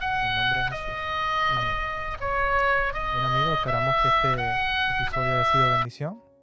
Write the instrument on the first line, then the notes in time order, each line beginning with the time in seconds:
oboe
0.00 F#5
0.71 D#5
2.20 C#5
2.93 D#5
3.66 E5
4.37 F#5
5.12 E5